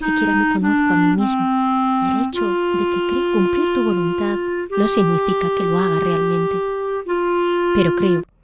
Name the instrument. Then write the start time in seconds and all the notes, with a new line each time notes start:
clarinet
0.01 D#4
0.59 D4
1.17 C4
2.33 F4
4.69 G4
7.05 F4